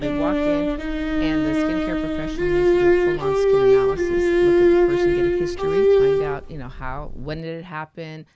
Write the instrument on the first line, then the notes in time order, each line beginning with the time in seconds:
viola
0.00 D4
0.78 D#4
2.37 F4
3.20 G4
3.96 F4
5.57 G4